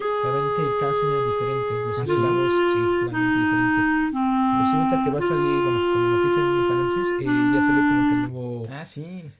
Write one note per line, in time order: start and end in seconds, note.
0.00 2.06 G#4
2.06 3.09 F4
3.11 4.11 D#4
4.11 5.15 C4
5.18 7.24 F4
7.24 8.27 D4